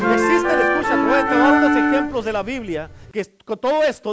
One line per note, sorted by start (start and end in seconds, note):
0.00 0.42 A3
0.00 0.84 F4
0.00 0.42 C5
0.00 0.20 F5
0.20 0.41 A5
0.42 0.84 B3
0.42 0.82 D5
0.42 0.81 G5
0.81 1.26 C#4
0.81 1.26 E4
0.81 2.08 A4
0.81 1.02 A5
1.06 1.26 G5
1.26 2.10 D4
1.26 2.11 D4
1.26 2.10 F#5